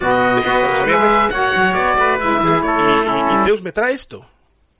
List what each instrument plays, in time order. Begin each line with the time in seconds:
0.00 cello B2, saxophone B3, trumpet F#4, oboe D#5
0.44 cello B3, saxophone F#4, trumpet B4
0.64 cello A#3
0.84 cello G#3, saxophone G#4, oboe E5
1.30 cello A#3, saxophone F#4, trumpet C#5, oboe F#5
1.56 cello F#3
1.73 cello B3, oboe D5
1.98 cello A3, trumpet B4
2.19 cello G#3, saxophone E4, oboe E5
2.42 cello E3, trumpet G#4
2.61 cello A3, trumpet A4, oboe C#5
3.03 saxophone C#4, trumpet E4, oboe A4
3.29 cello G3